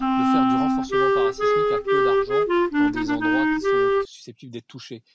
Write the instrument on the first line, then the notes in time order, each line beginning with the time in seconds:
clarinet
0.00 C4
0.89 G4
1.37 G#4
1.84 G4
2.26 G#4
2.46 F4
2.70 D4
2.93 D#4
3.06 D4
3.18 D#4
3.60 G4